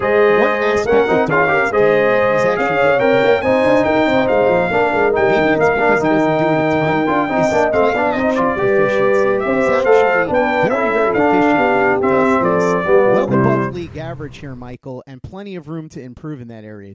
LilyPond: <<
  \new Staff \with { instrumentName = "trumpet" } { \time 4/4 \tempo 4 = 140 dis''2 fis''4 f''4 | dis''2 f''4 g''4 | gis''4 g''4 f''2 | g''4 f''4 g''2~ |
g''2 f''4 dis''8 d''8~ | d''2 e''4 f''4 | g''4 e''4 f''2 | e''4 d''2 c''4 | }
  \new Staff \with { instrumentName = "horn" } { \time 4/4 c''2 ais'4 gis'8 ais'8 | c''2 cis''2 | c''4 ais'8 c''4. ais'4~ | ais'1~ |
ais'4 dis''4. d''8 c''4 | b'2 c''2 | b'4 a'2 g'4~ | g'4 a'4 g'8 f'8 e'4 | }
  \new Staff \with { instrumentName = "trombone" } { \time 4/4 gis'2 cis'8 dis'8 f'8 g'8 | gis'2. ais'4 | dis'2. d'4 | dis'4. d'8 dis'2~ |
dis'8 f'8 dis'8 d'8 c'8 d'8 dis'8 f'8 | g'2. a'4 | d'4 e'4 d'2 | c'2 b4 g4 | }
  \new Staff \with { instrumentName = "tuba" } { \time 4/4 gis2 ais8 c'8 cis'4 | gis2 cis'4 c'8 ais8 | c'8 d'8 dis'8 c'8 gis8 f8 ais8 gis8 | g8 dis8 ais4 dis2 |
dis'8 d'8 c'8 ais8 a8 b8 c'4 | g2 c'8 b8 a4 | b4 cis'4 d'4 b4 | c'4 f4 g4 c4 | }
>>